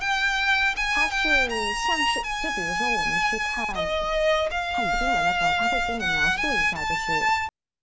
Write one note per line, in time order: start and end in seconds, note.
0.00 0.75 G5
0.76 1.10 G#5
1.10 1.48 G5
1.49 2.23 A#5
2.23 3.73 G#5
3.74 4.49 D#5
4.51 5.99 F5
5.99 6.37 F#5
6.37 6.74 G#5
6.75 7.49 A5